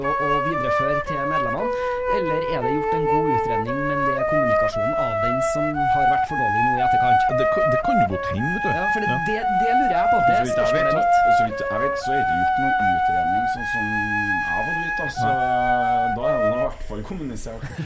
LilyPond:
\new Staff \with { instrumentName = "flute" } { \time 4/4 \tempo 4 = 115 cis''4 d''4 cis''4 b'4~ | b'4 a'2 cis''4 | dis''4 e''2 fis''4 | gis''4 fis''4 dis''4 f''8 cis''8 |
gis''2 fis''4 f''4 | dis''4 f''4 cis''4 fis''4~ | fis''2 gis''2~ | gis''4 fis''2 dis''4 | }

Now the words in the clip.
å, å videreføre til medlemmene? Eller er det gjort en god utredning, men det er kommunikasjonen av den som har vært for dårlig nå i etterkant? Det, kan- det kan jo godt hende, vet du. Ja, for det, det, det lurer jeg på. Det er spørsmålet vet, mitt. så- så vidt jeg vet, så er det ikke gjort noen utredning sånn som jeg har fått vite. da. Da er det nå i hvert fall kommunisert